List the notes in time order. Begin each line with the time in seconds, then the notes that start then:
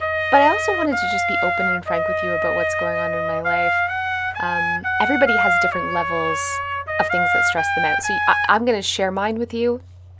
0.00 D#5
0.91 F5
1.85 D#5
3.44 F5
3.88 F#5
4.34 G#5
4.83 F#5
5.27 F5
5.71 C#5
6.86 D#5
7.09 F5
7.56 G5
8.02 G#5